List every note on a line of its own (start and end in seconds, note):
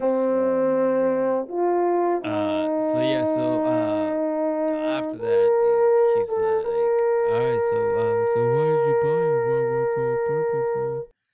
0.00 1.47 C4
1.48 2.22 F4
2.22 5.18 D#4
5.19 6.29 A#4
6.29 6.64 A4
6.64 11.08 A#4